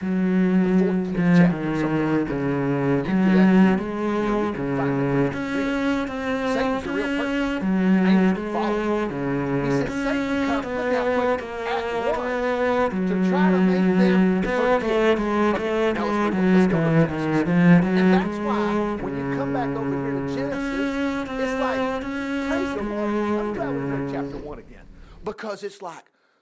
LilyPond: \new Staff \with { instrumentName = "cello" } { \time 4/4 \tempo 4 = 79 fis4. f8 dis4 cis4 | fis4 gis4 cis4 cis'4 | c'4 cis'4 fis4 gis4 | cis4 cis'4 b4 ais4 |
b4 fis2 b8 a8 | gis8 a8 gis8 fis8 e8 dis8 f8 fis8 | gis4 cis2 cis'4 | c'4 cis'4 gis4 cis4 | }